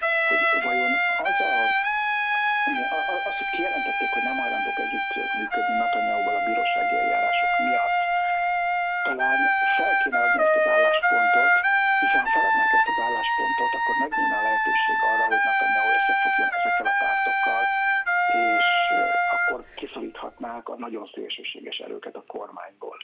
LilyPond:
\new Staff \with { instrumentName = "trumpet" } { \time 4/4 \tempo 4 = 98 e''4 f''4 g''4 gis''4~ | gis''8 g''2.~ g''8~ | g''4 f''2.~ | f''2. g''4~ |
g''8 f''8 dis''4 f''4 g''4 | a''4 ais''2 a''4~ | a''4 g''2 f''8 g''8~ | g''4. f''2~ f''8 | }